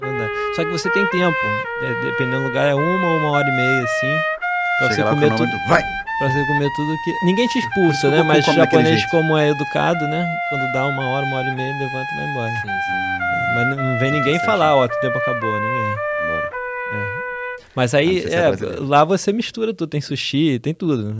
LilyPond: \new Staff \with { instrumentName = "trumpet" } { \time 4/4 \tempo 4 = 109 gis'4. ais'8 c''4 ais'4~ | ais'4 c''4 f''4 dis''4 | f''4 g''2 a''4 | ais''2 g''2~ |
g''4 gis''4 f''2 | g''4 gis''2 g''4 | f''4 e''4 f''8 e''8 d''4 | c''4 d''4 b'2 | }